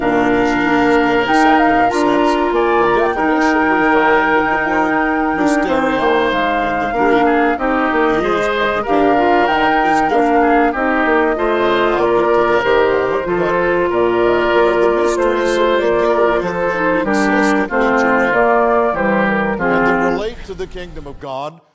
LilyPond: <<
  \new Staff \with { instrumentName = "flute" } { \time 4/4 \tempo 4 = 95 f''2 g''8 f''8 ais''4 | gis''8 ais''16 g''2.~ g''16~ | g''2 f''2 | dis''2 f''4 g''4 |
f''4 dis''2 d''4 | c''2 d''2 | c''4 d''4 c''4 ais'4 | c''4 d''4 c''8 ais'8 gis'4 | }
  \new Staff \with { instrumentName = "oboe" } { \time 4/4 ais'1 | d''4 ais'2.~ | ais'4 c''2 ais'8 gis'8 | g'4 c''4 ais'2~ |
ais'8 gis'8 g'4 c''4 ais'4~ | ais'4 a'4 ais'2 | c''4. ais'8 a'4 g'4 | f'2 g'4 f'4 | }
  \new Staff \with { instrumentName = "clarinet" } { \time 4/4 d'2 dis'4 f'4~ | f'4 dis'2.~ | dis'2. d'4 | dis'4 gis'4 g'8 f'8 dis'4 |
d'4 dis'4 f'2 | g'4 f'2.~ | f'2~ f'8 dis'8 d'4 | c'4 ais4 g4 c'4 | }
  \new Staff \with { instrumentName = "bassoon" } { \time 4/4 ais,4 ais4 dis'4 d'4 | ais4 dis'4 dis4 dis'4~ | dis'8 d'8 c'8 ais8 gis4 ais4 | c'8 ais8 gis4 d'4 dis'4 |
ais4 c'8 ais8 a4 ais4 | dis4 f4 ais,4 ais4 | a4 ais4 f4 g4 | a4 ais4 e4 f4 | }
>>